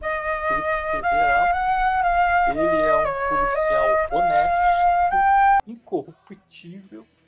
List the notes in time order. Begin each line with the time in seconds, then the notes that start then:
0.01 D#5
1.02 F5
1.52 F#5
2.02 F5
2.54 D#5
3.04 C#5
3.55 D#5
4.09 F5
5.10 G5